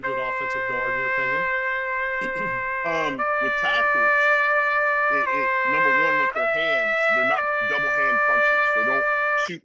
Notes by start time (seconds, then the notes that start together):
0.02 C5
3.18 D5
5.26 C5
6.34 E5
7.36 D5